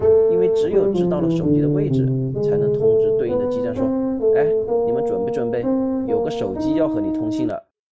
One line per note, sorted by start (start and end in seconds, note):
0.00 0.69 A3
0.72 0.93 G3
0.93 1.17 F3
1.18 1.41 E3
1.42 1.88 D3
1.88 2.34 C3
2.34 2.79 G#3
2.79 3.26 A3
3.28 3.75 B3
3.75 4.20 C4
4.20 4.67 A3
4.67 5.61 A#3
5.62 6.08 C4
6.08 6.55 A#3
6.55 7.49 D#4